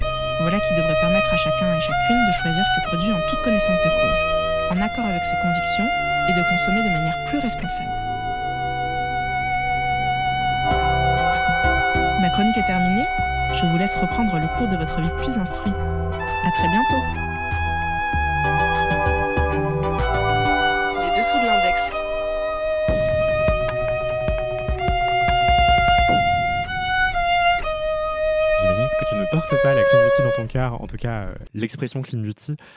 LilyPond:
\new Staff \with { instrumentName = "violin" } { \time 4/4 \tempo 4 = 63 dis''2 f''8 fis''8 dis''4~ | dis''4 f''2. | fis''1~ | fis''1~ |
fis''4 a''4 gis''2~ | gis''4 fis''4 f''4 dis''4~ | dis''2 f''2 | fis''8 f''8 dis''2 cis''4 | }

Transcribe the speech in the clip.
Voilà qui devrait permettre à chacun et chacune de choisir ses produits en toute connaissance de cause, en accord avec ses convictions et de consommer de manière plus responsable. Ma chronique est terminée. Je vous laisse reprendre le cours de votre vie plus instruit. À très bientôt. Dessous de l'index. J'imagine que tu ne portes pas la clean beauty dans ton cœur, en tout cas euh, l'expression clean beauty,